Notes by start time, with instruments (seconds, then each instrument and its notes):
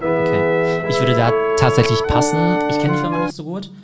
0.00 tuba E3, trombone B3, horn G#4, trumpet E5
0.82 tuba G#3, trombone E4, horn B4
1.23 tuba A3, horn A4, trumpet C#5
2.03 trombone D4, trumpet F#5
2.12 tuba D4
2.88 trombone F4
3.09 horn B4, trumpet G#5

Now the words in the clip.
Okay. Ich würde da tatsächlich passen. Ich kenne die Firma nicht so gut.